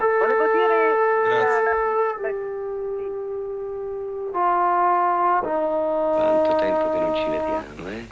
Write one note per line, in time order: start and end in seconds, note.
0.00 2.16 A4
2.16 4.33 G4
4.33 5.42 F4
5.44 7.62 D#4